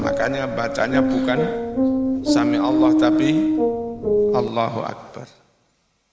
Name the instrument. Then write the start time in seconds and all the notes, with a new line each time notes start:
tuba
0.00 C#4
0.91 C4
1.34 A#3
1.75 C4
2.25 D4
2.68 D#4
3.57 A#3
4.03 G#3